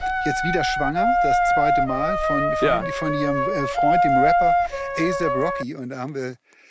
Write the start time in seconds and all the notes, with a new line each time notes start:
0.00 F#5
0.93 F5
1.85 D#5
2.80 C#5
3.74 F5
4.70 C#5